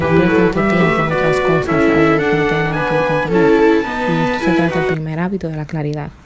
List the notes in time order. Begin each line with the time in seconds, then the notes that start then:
0.00 E3 E4 G4 B4
0.26 F#3 A4
0.53 G3 G4 B4 E5
0.83 A3
1.08 B3 F#4 D5
1.65 C#4 E4 A4 E5
2.18 D4 F#5
2.72 B3 B4 G#5
3.28 C#4 E4 A4 A5
3.83 B3 D#4 B4
4.40 E4 G#5
4.68 D#4 F#4 F#5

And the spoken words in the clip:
no pierdes tanto tiempo en otras cosas eh, que no tienen nada que ver con tu meta. Y de esto se trata el primer hábito de la claridad.